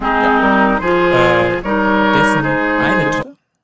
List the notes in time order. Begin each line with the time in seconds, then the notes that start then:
0.00 G#3 C4 D#4 G#4
0.39 G3 A#4
0.79 F3 F4 G#4 C5
1.62 G3 D#4 A#4 C#5
2.42 G#3 G#4 C5